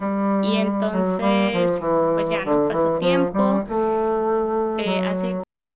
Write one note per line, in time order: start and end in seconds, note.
0.00 0.91 G3
0.92 1.20 F#3
1.20 1.50 G3
1.53 1.80 F3
1.80 2.40 E3
2.45 2.71 D3
2.71 3.00 E3
3.00 3.30 F3
3.33 3.63 G3
3.68 4.85 A3
4.85 5.44 F#3